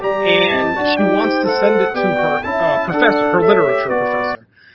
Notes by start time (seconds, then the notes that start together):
0.00 G3 G4 D5 A#5
0.49 C4 D#5 A5
0.74 D4 F#4 D5
0.96 D#4 G4 G5
1.20 C5
1.44 A3 A4 F#5
1.93 B3 G4 D5 G5
2.16 F#4
2.43 C#4 E4 E5 A5
2.88 D4 A4 D5 F#5
3.38 A3 C#5 E5
3.66 G4
3.86 B3 F#4 B4 D5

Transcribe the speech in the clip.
and she wants to send it to her uh, professor, her literature professor.